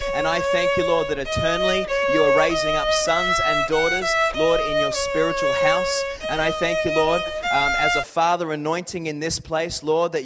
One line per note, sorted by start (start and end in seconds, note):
0.00 1.21 C#5
1.25 1.87 D#5
1.88 2.49 C#5
2.49 3.07 D#5
3.07 3.69 E5
3.72 4.01 F#5
4.01 4.32 E5
4.34 4.94 D#5
4.94 6.17 C#5
6.20 7.42 D#5
7.42 8.04 F5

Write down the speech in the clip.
And I thank you, Lord, that eternally you are raising up sons and daughters, Lord, in your spiritual house. And I thank you, Lord, um, as a father anointing in this place, Lord, that